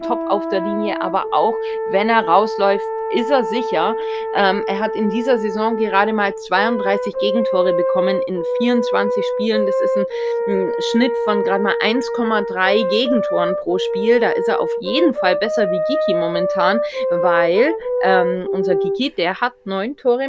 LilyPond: \new Staff \with { instrumentName = "horn" } { \time 4/4 \tempo 4 = 101 e'2 a'2~ | a'1~ | a'2. b'4 | c''2 b'2 |
c''4 ais'2.~ | ais'4~ ais'16 c''8. d''4 ais'4~ | ais'4 c''8 d''8 dis''4. d''8~ | d''8 c''4 b'16 a'16 b'4 g'4 | }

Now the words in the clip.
top auf der Linie, aber auch wenn er rausläuft, ist er sicher. Ähm, er hat in dieser Saison gerade mal 32 Gegentore bekommen in 24 Spielen. Das ist ein, ein Schnitt von gerade mal 1,3 Gegentoren pro Spiel. Da ist er auf jeden Fall besser wie Giki momentan, weil ähm, unser Giki, der hat neun Tore